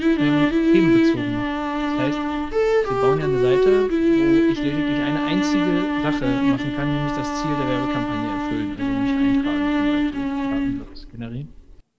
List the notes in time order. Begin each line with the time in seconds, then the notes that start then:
0.00 E4
0.17 D4
0.51 E4
1.16 D4
2.51 A4
2.85 G4
3.21 F#4
3.89 E4
4.55 D4
6.22 C#4
6.57 D4
8.78 C#4
9.44 D4
10.13 C#4